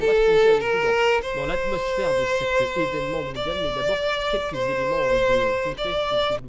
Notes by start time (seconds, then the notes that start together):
0.00 A4
0.60 A#4
1.21 C5
3.35 D5
4.53 C5
5.77 D5